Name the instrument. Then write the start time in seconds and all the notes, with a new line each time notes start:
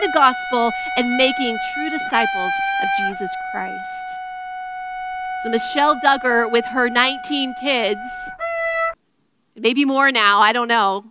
trumpet
0.00 F#5
2.11 G5
3.11 F#5
8.39 E5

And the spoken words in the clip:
the gospel, and making true disciples of Jesus Christ. So, Michelle Duggar, with her 19 kids, maybe more now, I don't know,